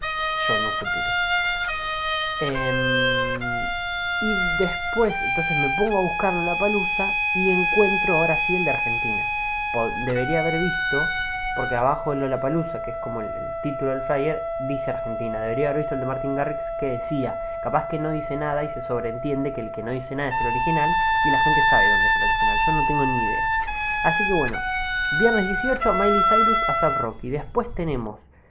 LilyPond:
\new Staff \with { instrumentName = "oboe" } { \time 4/4 \tempo 4 = 71 dis''4 f''4 dis''4 c''4 | f''2 g''4 gis''4~ | gis''1 | fis''2 e''2~ |
e''1~ | e''1 | a''1 | gis''4 fis''4. e''4. | }